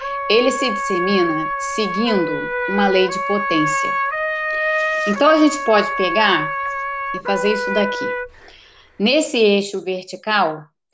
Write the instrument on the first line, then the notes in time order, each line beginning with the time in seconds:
trumpet
0.00 C#5
2.05 B4
3.08 C#5
4.11 D#5
5.15 C#5
7.25 B4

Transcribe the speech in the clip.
ele se dissemina seguindo uma lei de potência. Então a gente pode pegar e fazer isso daqui. Nesse eixo vertical